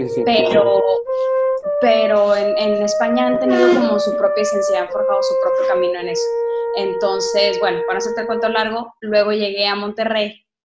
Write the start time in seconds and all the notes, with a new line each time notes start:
0.00 A#4
1.05 C5
1.63 D5
2.18 D#5
3.78 D5
4.88 C5
5.99 A#4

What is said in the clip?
pero, pero en, en, España han tenido como su propia esencia, han forjado su propio camino en eso. Entonces, bueno, para no hacerte el cuento largo, luego llegué a Monterrey